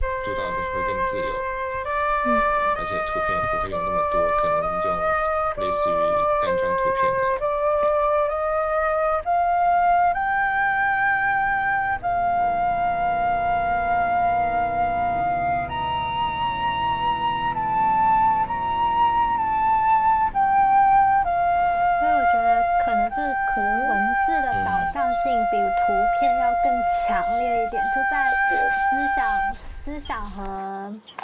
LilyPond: \new Staff \with { instrumentName = "flute" } { \time 4/4 \tempo 4 = 65 c''2 d''4 dis''4 | d''4 dis''4 d''4 c''4 | d''4 dis''4 f''4 g''4~ | g''4 f''2.~ |
f''4 ais''2 a''4 | ais''4 a''4 g''4 f''4~ | f''4 g''2 f''4~ | f''2 g''2 | }